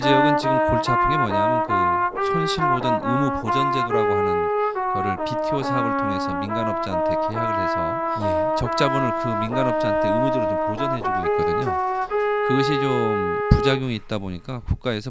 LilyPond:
\new Staff \with { instrumentName = "trombone" } { \time 4/4 \tempo 4 = 139 d'4 dis'4 f'4 dis'4 | f'4 g'4 f'8 dis'8 cis'4 | f'4 gis'2 fis'4 | dis'4 cis'2 e'4 |
dis'4 e'2 dis'4 | e'2 dis'2~ | dis'4 e'8 fis'8 gis'4 fis'4 | gis'1 | }